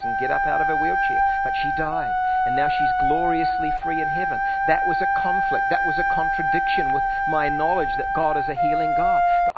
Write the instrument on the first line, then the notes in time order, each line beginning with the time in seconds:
flute
0.00 G5
1.88 F#5
3.80 G5
8.55 F5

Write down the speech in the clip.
and get up out of her wheelchair. But she died. And now she's gloriously free in heaven. That was a conflict. That was a contradiction with my knowledge that God is a healing God. But